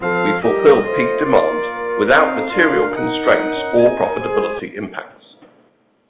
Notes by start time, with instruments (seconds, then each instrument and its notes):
0.00 tuba F3, trombone C4, horn A4, trumpet F5
0.41 tuba G3, trombone G4, horn A#4, trumpet D#5
0.84 tuba A3, trombone F4, horn C5
1.24 tuba A#3, horn A#4, trumpet D5
2.10 tuba C4, trombone D#4, trumpet F5
2.33 horn A4
2.49 tuba D4, trombone F4, horn A#4
2.94 tuba D#4, trombone D#4, trumpet F#5
3.53 tuba C#4
3.77 tuba C4, horn G#4, trumpet G#5
3.97 tuba A#3, horn A#4
4.17 tuba G#3, trombone G#4, horn C5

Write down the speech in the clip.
we fulfilled peak demand without material constraints or profitability impacts.